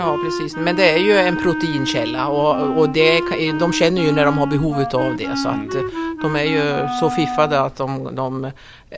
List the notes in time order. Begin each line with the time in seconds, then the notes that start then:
0.00 F4
0.49 D#4
2.48 C4
2.96 F4
3.42 D#4
3.94 C#4
4.68 A#3
4.93 D#4
5.19 C#4
5.65 F#4
5.91 E4
6.15 D#4
6.40 C#4
6.67 B3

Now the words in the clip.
Ja, precis. Men det är ju en proteinkälla och, och det, de känner ju när de har behov av det. Så att eh, de är ju så fiffade att de, de eh,